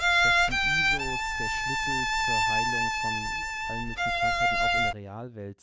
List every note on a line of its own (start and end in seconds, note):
0.00 0.50 F5
0.51 0.98 G5
0.98 3.96 A5
3.96 4.93 F5